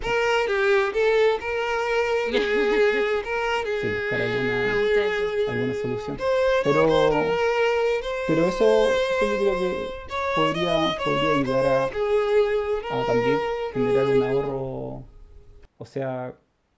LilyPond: \new Staff \with { instrumentName = "violin" } { \time 4/4 \tempo 4 = 131 ais'4 g'4 a'4 ais'4~ | ais'4 gis'2 ais'4 | gis'1~ | gis'4. c''4 cis''8 c''8 ais'8~ |
ais'4. c''2~ c''8~ | c''2 cis''4 dis''4 | cis''4 c''4 gis'2 | ais'2 gis'2 | }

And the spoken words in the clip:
po. Sí, buscar alguna, Me gusta eso. alguna solución. Pero, pero eso, eso yo creo que podría, podría ayudar a, a también generar un ahorro. O sea,